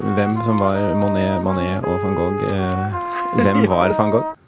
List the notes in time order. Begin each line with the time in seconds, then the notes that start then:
0.00 F#4
0.35 F4
0.72 D#4
1.46 C#4
1.82 G#4
2.57 F#4
2.92 F4
3.68 D#4